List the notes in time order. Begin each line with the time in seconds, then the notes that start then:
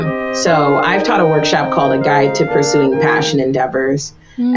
0.00 C4 G4 C5 D#5
0.45 D4 F4 A#4 F5
0.90 D#4 G5
1.36 D4
1.58 C4 C5
1.82 A#3
2.00 G#3 F5
2.47 A#3 D4 A#4
2.90 D#3 A#3 G5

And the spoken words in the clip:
Um, so I've taught a workshop called A Guide to Pursuing Passion Endeavors Mm.